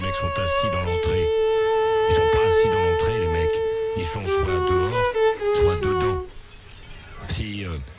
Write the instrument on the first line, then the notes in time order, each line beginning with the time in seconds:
violin
0.00 C#5
0.85 A4
4.25 G4
4.47 F#4
4.91 B4
5.14 A4
5.39 G#4
5.80 F#4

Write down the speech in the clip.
mecs sont assis dans l'entrée. Ils sont pas assis dans l'entrée, les mecs. Ils sont soit dehors, soit dedans. Si euh,